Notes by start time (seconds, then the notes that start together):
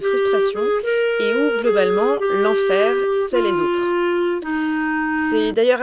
0.00 G4
0.53 G#4
0.82 A#4
1.64 G#4
2.18 G4
3.31 F4
4.41 D#4